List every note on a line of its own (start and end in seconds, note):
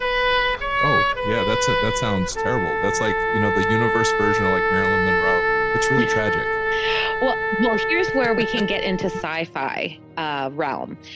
0.00 0.57 B4
0.60 1.15 C#5
1.15 2.31 B4
2.35 9.24 A4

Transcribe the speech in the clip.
Oh, yeah, that's a, that sounds terrible. That's like, you know, the universe version of like Marilyn Monroe. It's really tragic. Well, well, here's where we can get into sci-fi uh, realm